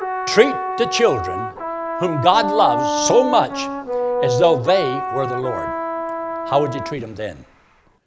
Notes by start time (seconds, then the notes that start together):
0.00 F#4
1.59 E4
2.33 D4
3.47 C#4
3.85 B3
4.65 F#4
5.42 E4